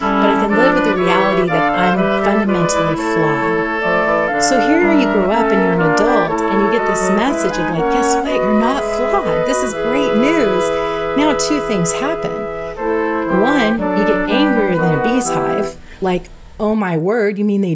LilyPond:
<<
  \new Staff \with { instrumentName = "flute" } { \time 4/4 \tempo 4 = 122 a'4 d''4 e''4 f''4 | e''4 d''4 cis''4.~ cis''16 d''16~ | d''8. f''4 e''2 d''16~ | d''8. cis''4 dis''4 e''8 gis''8 fis''16~ |
fis''8. dis''4 e''4 dis''4 e''16~ | e''1~ | e''2 c''2 | d''4 b'2 g'4 | }
  \new Staff \with { instrumentName = "oboe" } { \time 4/4 e'4 a'8 b'8 cis''4 d''8 c''8 | b'8 a'8 b'4 a'2~ | a'4.~ a'16 ais'4 a'4 f'16~ | f'16 g'8 a'2 b'4 cis''16~ |
cis''8. b'2.~ b'16~ | b'1~ | b'2 a'4 g'4 | a'4 g'4 fis'4 e'4 | }
  \new Staff \with { instrumentName = "clarinet" } { \time 4/4 cis'4 d'4 g'4 a'4 | g'4 f'8 e'2~ e'16 a16~ | a8. d'2 cis'4 d'16~ | d'8. e'4 fis'4 e'8 dis'8 cis'16~ |
cis'8. fis'4 gis'4 a'8 fis'8 gis'16~ | gis'1~ | gis'2 e'2 | d'2 b2 | }
  \new Staff \with { instrumentName = "bassoon" } { \time 4/4 g4 f4 e4 d4 | g4 gis4 a4.~ a16 f16~ | f16 e8 d4 g4 a8 ais8.~ | ais8. a4 gis8 fis8 gis4 ais16~ |
ais8. b4 gis4 b4 e16~ | e1~ | e2 a4 e4 | fis4 g4 dis4 e4 | }
>>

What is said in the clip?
but I can live with the reality that I'm fundamentally flawed. So here you grow up and you're an adult and you get this message of like, guess what? You're not flawed. This is great news. Now, two things happen. One, you get angrier than a bee's hive, like, oh my word, you mean they